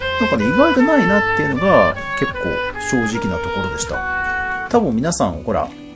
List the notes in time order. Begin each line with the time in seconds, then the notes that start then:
0.00 C5
0.39 B4
0.78 A4
1.55 D5
1.94 C#5
2.34 B4
2.74 G#4
3.13 A#4
3.91 F#4